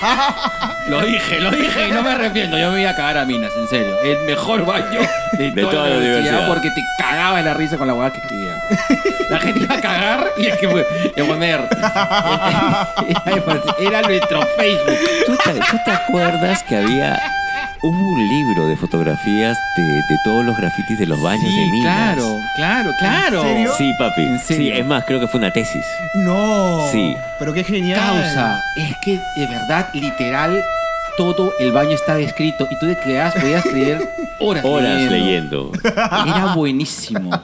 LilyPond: \new Staff \with { instrumentName = "violin" } { \time 4/4 \tempo 4 = 54 e''2 fis''4 d''4 | e''4 fis''2 e''4~ | e''4 d''4 e''2 | d''2 f''4 g''4 |
a''4 g''2 a''4 | g''4 f''4 e''2~ | e''4 g''4 fis''4 e''4 | d''4 e''2 fis''4 | }